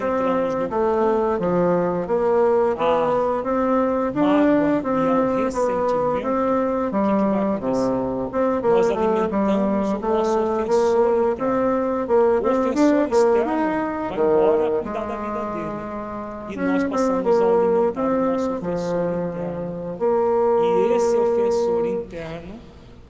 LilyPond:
\new Staff \with { instrumentName = "bassoon" } { \time 4/4 \tempo 4 = 87 c'4 a4 f4 ais4 | b4 c'4 d'4 c'4 | b4 c'4 g4 c4 | c'8 ais8 a8 g4 a4 ais8~ |
ais8 c'4 ais8 c'8 d'8 ais8 dis'8~ | dis'8 dis4 gis2~ gis8 | cis'8 c'8 ais4 c'4 f4~ | f4 ais2. | }